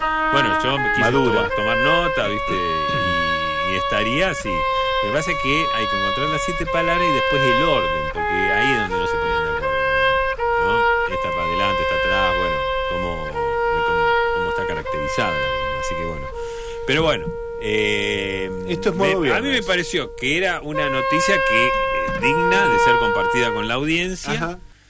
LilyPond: \new Staff \with { instrumentName = "oboe" } { \time 4/4 \tempo 4 = 81 dis'4 gis'8 ais'8 c''4 cis''4~ | cis''2 c''4 cis''4~ | cis''4 c''2 gis'4 | ais'4 c''4 ais'4 c''4~ |
c''2 ais'2 | c''2 ais'2~ | ais'1 | c''2 ais'2 | }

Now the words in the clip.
bueno, yo quise to- tomar nota, viste, y, y estaría así. Lo que pasa es que hay que encontrar las siete palabras y después el orden, porque ahí es donde no se ponían de acuerdo también, ¿no? Esta para adelante, esta atrás, bueno, cómo, cómo, cómo está caracterizada la misma, así que bueno. Pero bueno, eh, Esto es me- modo a mí me pareció que era una noticia que eh, digna de ser compartida con la audiencia, Ajá.